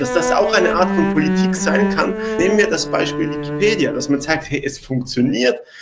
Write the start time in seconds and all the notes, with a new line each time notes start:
0.00 B3
0.38 A3
0.79 G3
1.15 F#3
1.59 G3
1.97 A3
2.72 D3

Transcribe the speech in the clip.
dass das auch eine Art von Politik sein kann. Nehmen wir das Beispiel Wikipedia, dass man sagt, hey, es funktioniert,